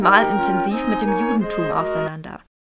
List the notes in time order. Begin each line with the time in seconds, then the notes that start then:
0.00 D#4 G4 A#4 G5
0.34 C#4 F4
0.69 C4 D#4 D#5 G#5
1.03 A#3 C#5
1.39 G#3 G#4 C5 D#5
1.74 F#4 A#4